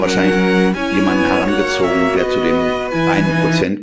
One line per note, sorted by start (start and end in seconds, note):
0.00 0.74 F#3
0.00 0.75 C#4
0.00 0.72 A#4
0.00 0.73 F#5
0.73 1.07 C#4
0.73 1.47 E4
0.73 2.21 C#5
0.73 1.46 G#5
1.07 1.43 B3
1.47 2.19 A#3
1.47 2.91 F#4
1.47 1.82 F#5
1.82 2.16 E5
2.16 2.92 B3
2.16 3.63 B4
2.16 2.88 D#5
2.90 3.63 E3
2.90 3.26 E4
2.90 3.62 G#5
3.26 3.62 D#4